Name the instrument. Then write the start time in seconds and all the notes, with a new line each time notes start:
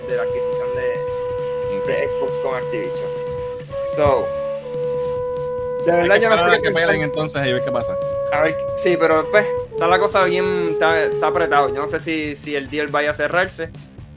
horn
0.00 B4
3.68 C#5
4.62 B4
7.39 C#5
9.20 B4
9.71 A4
10.12 G#4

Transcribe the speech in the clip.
de la adquisición de, de Xbox con Activision. So, de Hay verdad que yo no sé que peleen pensar. entonces y ver qué pasa. A ver, sí, pero pues, está la cosa bien, está, está apretado. Yo no sé si, si el deal vaya a cerrarse.